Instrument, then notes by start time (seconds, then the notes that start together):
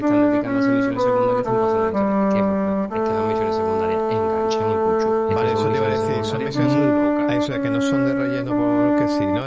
bassoon
0.00 D4
0.44 C#4
0.95 B3
1.44 A3
1.92 G3
2.89 A3
6.52 D4
7.49 C#4
8.47 D4